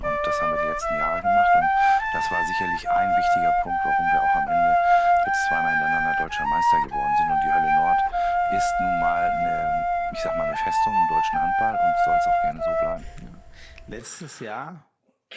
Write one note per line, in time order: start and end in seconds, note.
0.02 0.81 D5
0.81 1.21 E5
1.23 1.61 F5
1.61 1.98 G5
1.98 2.79 A5
2.84 3.65 F5
3.66 4.47 G5
4.47 5.24 F5
5.24 6.25 G5
6.29 6.44 G#5
6.44 6.85 A#5
6.91 7.29 G#5
7.29 8.10 G5
8.11 10.13 F5
10.13 10.52 E5
10.52 11.33 A5
11.33 11.72 G5
11.72 12.53 F5
12.58 12.98 E5